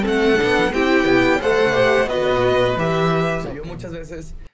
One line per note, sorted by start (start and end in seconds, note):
0.00 0.39 A3
0.00 0.34 C4
0.00 0.70 A4
0.07 0.73 F#5
0.36 0.72 B3
0.36 0.70 D4
0.72 1.05 C4
0.72 1.39 E4
0.72 1.40 G4
0.72 1.41 G5
1.05 1.39 B3
1.39 2.06 A3
1.39 1.73 A4
1.39 2.08 C5
1.39 2.08 F#5
1.73 2.07 G4
2.06 2.74 B3
2.06 2.76 F#4
2.06 3.44 B4
2.06 2.77 D#5
2.76 3.44 E3
2.76 3.46 G4
2.76 3.47 E5